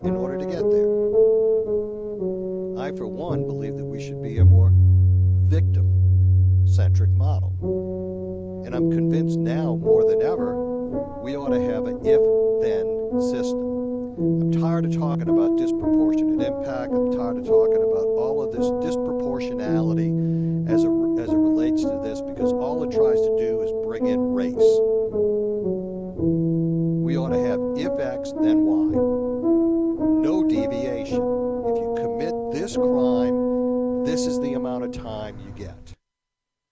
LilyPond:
\new Staff \with { instrumentName = "tuba" } { \time 4/4 \tempo 4 = 55 fis8 gis8 a8 gis8 fis4 cis4 | fis,2. fis4 | e4 a8 b8 cis'8 b8 a4 | b4 e4 e'8 dis'8 cis'8 b8 |
a4 b4 e4 e'8 dis'8 | cis'8 b8 a4 b8 a8 gis8 fis8 | e4 b8 cis'8 dis'8 b8 e'8 dis'8 | cis'8 b8 ais4 b2 | }